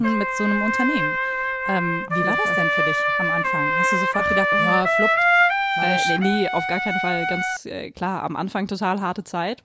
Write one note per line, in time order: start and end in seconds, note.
0.03 2.09 C5
2.09 3.44 D5
3.44 4.13 C5
4.13 4.82 D5
4.84 5.17 E5
5.17 5.50 F5
5.50 6.18 G5
6.21 7.57 F#5